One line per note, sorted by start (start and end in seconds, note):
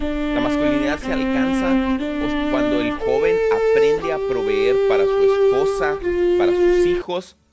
0.00 1.00 D4
1.02 1.99 C4
1.99 2.99 D4
3.00 4.00 A4
4.00 6.00 G4
6.00 7.00 F4